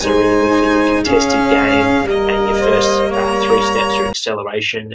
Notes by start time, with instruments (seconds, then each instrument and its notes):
0.00 tuba G#3, cello D#4, saxophone C5, violin G#5
1.02 cello C#4, tuba C#4, saxophone G#4, violin F5
2.03 tuba G3, cello A#3, saxophone A#4
2.09 violin D#5
2.59 saxophone C5
3.08 saxophone C#5, violin A#5